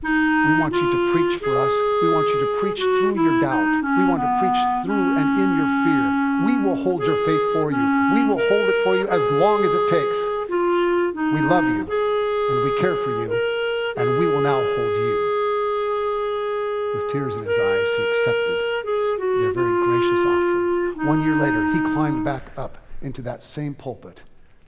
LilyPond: \new Staff \with { instrumentName = "clarinet" } { \time 4/4 \tempo 4 = 86 dis'4 f'4 gis'2 | fis'8 e'8 dis'8 cis'8 b4 cis'4~ | cis'2 gis'4 cis'4 | ais'4 gis'2 f'4 |
dis'4 gis'2 ais'4 | gis'1~ | gis'4 ais'2 gis'8 fis'8 | f'2 dis'2 | }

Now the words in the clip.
We want you to preach for us. We want you to preach through your doubt. We want to preach through and in your fear. We will hold your faith for you. We will hold it for you as long as it takes. We love you and we care for you, and we will now hold you. With tears in his eyes, he accepted their very gracious offer. One year later, he climbed back up into that same pulpit,